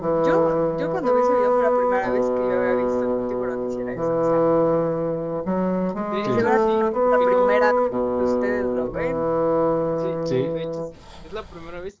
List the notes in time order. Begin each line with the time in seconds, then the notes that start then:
0.00 E3
1.01 B3
2.01 B2
3.95 E3
5.45 F#3
5.93 G#3
6.42 A3
6.92 B3
7.90 B2
8.92 E3